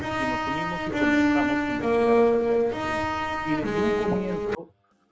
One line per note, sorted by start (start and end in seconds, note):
0.00 0.91 D#4
0.92 1.81 D4
1.81 2.72 A#3
2.72 3.63 D#4
3.63 4.54 G#3